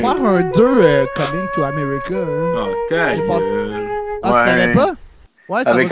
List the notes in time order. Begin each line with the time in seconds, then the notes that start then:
0.00 F#4
0.51 B4
1.04 C#5
2.12 B4
2.63 A#4
2.92 G#4
3.16 A#4
3.70 G#4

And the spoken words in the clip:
faire un 2 Coming to America. hein. Ah, ta pense- gueule. Ah, tu savais pas? Ouais, ça Avec.